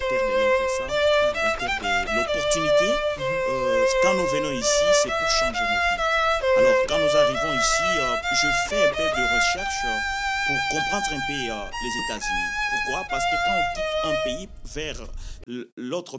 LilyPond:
\new Staff \with { instrumentName = "violin" } { \time 4/4 \tempo 4 = 133 c''2 d''4 e''8 f''16 g''16 | f''8 e''8 d''2 c''4~ | c''2~ c''16 d''4 e''8.~ | e''16 f''4 e''4 c''4 d''8.~ |
d''16 e''2 f''4 d''8 dis''16~ | dis''16 f''4 g''2~ g''8.~ | g''2 ais''4 gis''4~ | gis''4 f''4. dis''4. | }